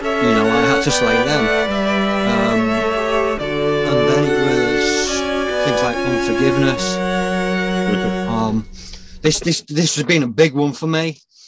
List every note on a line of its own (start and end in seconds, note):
0.00 0.85 C#4
0.00 0.85 A4
0.00 0.87 C#5
0.00 0.43 E5
0.43 0.85 F#5
0.85 1.27 B3
0.85 2.51 B4
0.85 2.55 D5
0.85 1.26 G5
1.26 1.66 A3
1.26 1.68 F#5
1.66 2.51 G3
1.66 3.39 E5
2.51 3.37 A3
2.51 2.93 A4
2.51 3.39 C#5
2.95 3.37 G4
3.39 4.22 D3
3.39 5.93 F#4
3.39 5.06 A4
3.39 4.23 D5
4.22 5.06 D4
4.22 5.08 F#5
5.06 5.48 C#4
5.06 5.90 D5
5.06 6.77 G#5
5.49 5.91 B3
5.91 6.76 C#4
5.91 6.76 F4
5.91 8.44 C#5
6.76 8.46 F#3
6.76 8.45 A#4
6.76 8.46 F#5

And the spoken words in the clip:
you know, I had to slay them. Um, and then it was things like unforgiveness. Mhm. Um, this this this has been a big one for me.